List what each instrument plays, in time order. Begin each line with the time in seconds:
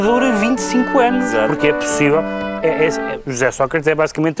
0.00 bassoon D3, clarinet A3, oboe F#4, flute D5
0.54 bassoon F#3, clarinet D4, flute A4, oboe A4
1.05 bassoon G3, oboe G4, flute B4
1.30 bassoon A3, flute C#5
1.57 bassoon B3, oboe F#4, flute D5
1.85 bassoon A3
2.10 bassoon G3, oboe B4, flute E5
2.61 bassoon A3, clarinet C#4, oboe A4
2.91 oboe G4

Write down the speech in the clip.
dura 25 anos, Exato. porque é possível. É, é, é, José Sócrates é basicamente